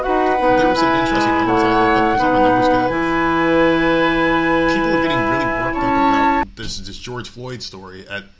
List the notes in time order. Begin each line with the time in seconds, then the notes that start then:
0.00 F#4 B4 F#5
0.07 D#4
0.38 B3 D#4
0.74 E4 G#5
1.11 G#3
1.44 A3 C#5 F#5
2.17 B3 D#4 B4
2.87 E3 E4 G#5
5.01 E4
5.73 C#4 C#5 A5